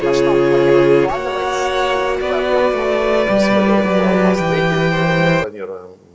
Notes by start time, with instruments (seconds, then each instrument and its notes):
0.00 cello C#3, viola F4, violin G#4 C#5
1.08 cello A#3, viola F#4, violin C#5 F#5
2.20 cello B3, violin B4 D5
2.71 cello A3
3.27 cello G3, viola G4
3.83 cello F#3
4.37 cello E3, violin G5
4.90 violin C5